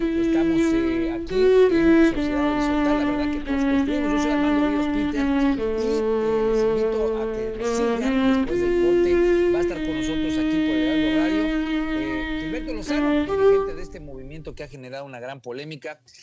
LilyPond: \new Staff \with { instrumentName = "viola" } { \time 4/4 \tempo 4 = 140 e'2. fis'4 | e'4 d'2. | cis'4 d'2. | cis'4 a2.~ |
a4.~ a16 ais4 c'4 f'16~ | f'2~ f'8. dis'4~ dis'16~ | dis'1~ | dis'2 d'4 g'4 | }